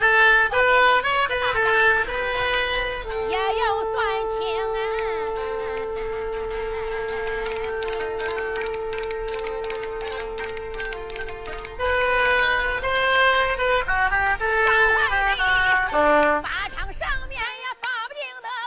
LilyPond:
\new Staff \with { instrumentName = "oboe" } { \time 4/4 \tempo 4 = 117 a'4 b'4 cis''8 b'8 a'4 | b'2 a'2~ | a'1~ | a'1~ |
a'1~ | a'2. b'4~ | b'4 c''4. b'8 fis'8 g'8 | a'4. g'8 fis'4 d'4 | }